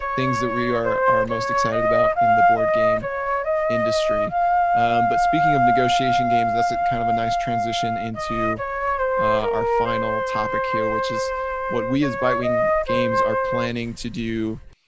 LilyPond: \new Staff \with { instrumentName = "flute" } { \time 4/4 \tempo 4 = 140 cis''2 c''4 cis''4 | dis''4 f''4 dis''4 cis''4 | dis''2 f''2~ | f''1~ |
f''2. dis''4 | cis''4 c''4 ais'4 c''4~ | c''1 | cis''4 dis''4 c''2 | }